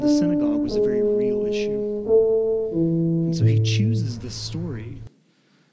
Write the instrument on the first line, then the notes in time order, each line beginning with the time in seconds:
tuba
0.00 D4
0.70 G#3
2.06 A3
2.72 E3
3.39 A2